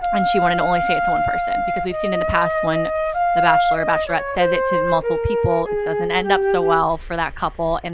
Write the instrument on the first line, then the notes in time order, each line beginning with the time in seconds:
flute
0.00 F5
1.89 D#5
3.13 F5
3.74 D#5
4.06 C#5
4.38 C5
5.02 A#4
5.64 G#4
6.23 G4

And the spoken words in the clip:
And she wanted to only say it to one person because we've seen in the past when the bachelor or bachelorette says it to multiple people, it doesn't end up so well for that couple in